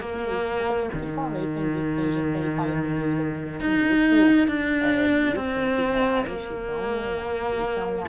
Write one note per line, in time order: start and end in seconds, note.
0.00 0.90 A#3
0.93 3.59 D#3
3.59 4.47 D#4
4.47 5.36 D4
5.36 6.25 C4
6.26 8.05 A#3